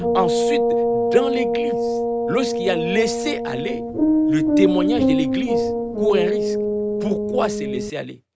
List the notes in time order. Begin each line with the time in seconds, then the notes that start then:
0.00 A#3
3.97 D#4
4.47 D4
4.98 C4
5.46 A#3
5.93 G#3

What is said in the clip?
Ensuite, dans l'Église. Lorsqu'il a laissé aller, le témoignage de l'Église court un risque. Pourquoi c'est laisser aller?